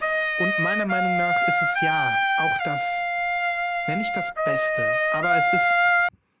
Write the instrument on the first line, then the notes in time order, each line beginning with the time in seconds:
trumpet
0.00 D#5
0.88 F5
1.75 G5
2.59 F5
4.36 D#5
5.22 F5